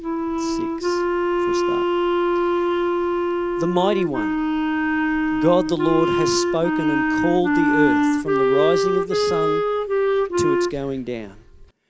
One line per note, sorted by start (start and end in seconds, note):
0.00 0.80 E4
0.80 4.09 F4
4.10 5.75 D#4
5.76 6.58 F4
6.60 7.41 D#4
7.41 8.23 D4
8.24 9.06 G4
9.07 9.87 G#4
9.87 10.28 G4
10.29 10.70 F4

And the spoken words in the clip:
6 for a start. The mighty one, God the Lord, has spoken and called the earth from the rising of the sun to its going down.